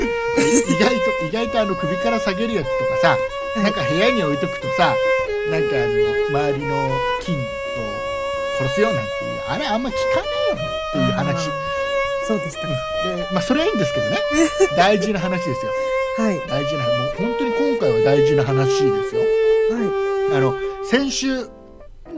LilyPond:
\new Staff \with { instrumentName = "violin" } { \time 4/4 \tempo 4 = 91 ais'4 c''4 cis''2 | c''4 cis''2 c''4 | gis'2 ais'8 b'8 cis''4~ | cis''2. c''8 d''8 |
dis''4 cis''2 dis''4 | d''2. c''4~ | c''4 d''4 ais'4 a'4 | g'4 a'4 g'2 | }